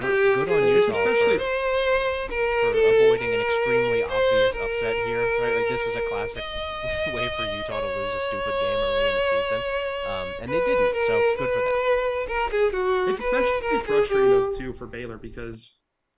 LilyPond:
\new Staff \with { instrumentName = "violin" } { \time 4/4 \tempo 4 = 132 g'4 gis'4 ais'4 c''4~ | c''4 ais'4 a'4 ais'4~ | ais'4 c''4 ais'2~ | ais'2 dis''2~ |
dis''4 cis''2.~ | cis''2. b'4 | ais'4 b'2 ais'8 gis'8 | fis'4 b'4 ais'8 gis'8 g'4 | }